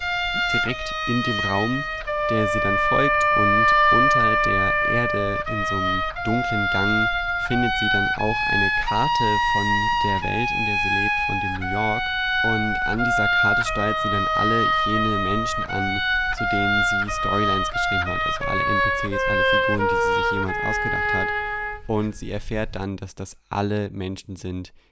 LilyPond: \new Staff \with { instrumentName = "oboe" } { \time 4/4 \tempo 4 = 88 f''4 dis''2 d''4~ | d''1 | dis''4 f''2 fis''4 | gis''4 ais''2 gis''4~ |
gis''4 fis''2 f''4 | dis''2. fis''4 | f''4 dis''4 f''8 dis''8 cis''4 | c''4 ais'4 gis'2 | }